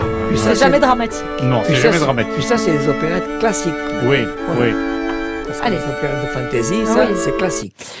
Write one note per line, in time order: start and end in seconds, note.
0.00 1.09 A3
0.00 1.07 E4
0.00 1.61 A4
0.00 1.09 C#5
1.10 2.20 B3
1.10 2.18 D4
1.10 2.19 D5
1.61 2.15 G#4
2.18 3.25 A3
2.18 3.27 C#4
2.18 7.09 A4
2.18 3.27 E5
3.25 4.34 D4
3.25 4.36 D4
3.25 4.36 F#5
4.34 5.43 C#4
4.34 5.45 E4
4.34 5.45 G5
5.45 6.54 D4
5.45 6.54 F#5
6.54 7.63 A3
6.54 7.63 E4
6.54 7.63 C#5
7.09 7.63 G4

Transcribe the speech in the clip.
hein. C'est jamais dramatique. Non, c'est ça, jamais dramatique. Puis ça, c'est les opérettes classiques. oui. Voilà. oui. Parce que Allez. les opérettes de fantasy, Ah ça, oui. c'est classique.